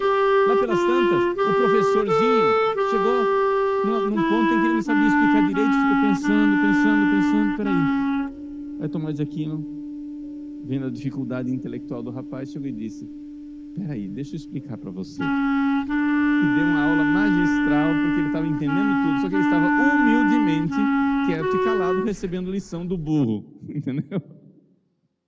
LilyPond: \new Staff \with { instrumentName = "clarinet" } { \time 4/4 \tempo 4 = 87 g'4 f'4 g'4 a'4 | g'2 e'4 d'4 | cis'4 d'2 cis'4 | d'1~ |
d'1~ | d'2 cis'4 d'4~ | d'2. cis'4 | d'2 cis'4 fis'4 | }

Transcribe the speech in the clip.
Lá pelas tantas, o professorzinho chegou num, ponto em que ele não sabia explicar direito, ficou pensando, pensando, pensando, peraí. Aí Tomás de Aquino, vendo a dificuldade intelectual do rapaz, chegou e disse, peraí, deixa eu explicar para você e deu uma aula magistral, porque ele estava entendendo tudo, só que ele estava humildemente, quieto e calado, recebendo lição do burro, entendeu?